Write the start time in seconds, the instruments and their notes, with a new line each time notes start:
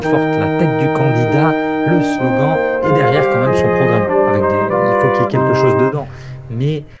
0.00 tuba D#3, trombone D#4, horn A#4, trumpet G5
1.29 tuba D#4
1.87 tuba D4
2.17 tuba C4, horn C5
2.52 tuba A#3
2.81 tuba G#3, trombone F4, trumpet F5
3.14 tuba G3, trombone G4
3.45 tuba F3, trombone G#4, trumpet D#5
4.07 tuba G3, trombone D4, trumpet D5
4.40 trombone D#4, trumpet C5
4.67 trombone F4, horn B4, trumpet D5
5.32 tuba C3, trombone D#4, horn G4, trumpet C5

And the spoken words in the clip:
forte, la tête du candidat, le slogan, et derrière quand même son programme. Avec des, il faut qu'il y ait quelque chose dedans. Mais